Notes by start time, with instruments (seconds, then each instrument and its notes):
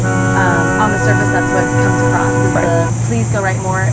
0.00 bassoon F#3, clarinet C#4, oboe F#4, flute A#4
0.98 bassoon B2, clarinet D4, flute B4